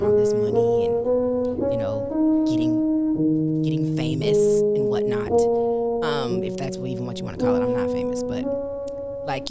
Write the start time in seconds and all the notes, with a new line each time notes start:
0.00 G#3
0.53 A#3
1.04 B3
1.59 C#4
2.10 D#4
3.15 D#3
4.21 G#3
5.29 A#3
6.28 F#3
7.39 B3
8.41 C#4